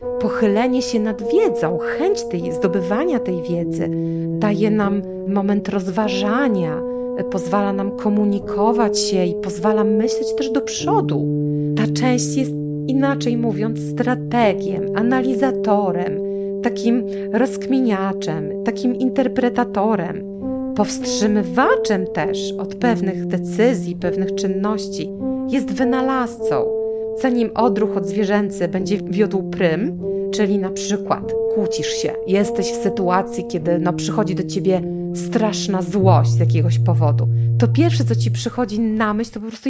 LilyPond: \new Staff \with { instrumentName = "tuba" } { \time 4/4 \tempo 4 = 50 b4 ais4 b4 e4 | fis4 b2 gis4 | a4 d2. | g1~ |
g4 c'8 b8 a8 g8 f4 | g4 c'8 ais8 a4 g4 | f4 g4 a4 ais4 | dis4 f4 ais,2 | }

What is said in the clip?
pochylenie się nad wiedzą, chęć tej zdobywania tej wiedzy, daje nam moment rozważania, pozwala nam komunikować się i pozwala myśleć też do przodu. Ta część jest inaczej mówiąc strategiem, analizatorem, takim rozkminiaczem, takim interpretatorem, powstrzymywaczem też od pewnych decyzji, pewnych czynności, jest wynalazcą. Zanim odruch odzwierzęcy będzie wiódł prym, czyli na przykład kłócisz się, jesteś w sytuacji, kiedy no, przychodzi do ciebie straszna złość z jakiegoś powodu, to pierwsze, co ci przychodzi na myśl, to po prostu